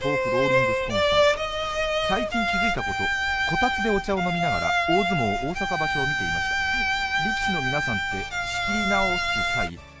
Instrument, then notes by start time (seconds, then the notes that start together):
violin
0.01 C5
0.90 D5
1.36 D#5
2.31 F5
2.77 G5
4.16 F5
5.54 G5
8.31 F5